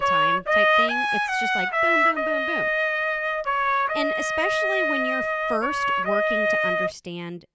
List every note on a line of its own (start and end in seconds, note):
0.00 0.43 C#5
0.46 0.88 D#5
0.88 1.28 G#5
1.28 1.71 F#5
1.71 2.15 E5
2.15 3.44 D#5
3.44 3.88 C#5
3.88 5.61 D#5
5.61 6.04 C#5
6.04 6.91 D#5